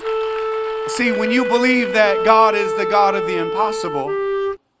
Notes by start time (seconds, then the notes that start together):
0.00 A4
1.01 B4
2.02 A4
4.04 G4